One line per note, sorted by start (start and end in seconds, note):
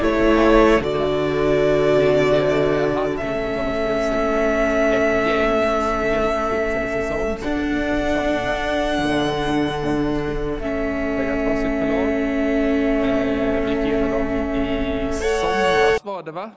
0.00 0.80 A3
0.00 0.80 E4
0.00 15.20 A4
0.00 0.83 C#5
0.80 3.20 D3
0.80 3.21 F#4
0.80 3.17 D5
3.17 7.42 A3
3.17 7.41 C#4
3.17 7.37 E5
7.41 10.61 D4
7.41 8.98 D4
7.41 10.61 F#5
8.98 10.58 D3
10.59 15.98 A3
10.59 15.20 C#4
10.59 15.21 E5
15.20 15.98 A4
15.20 15.98 C#5
15.20 15.98 F#5